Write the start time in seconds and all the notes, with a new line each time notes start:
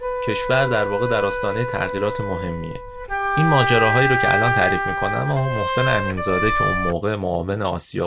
0.00 B4
3.08 G4
5.35 C5
6.16 D5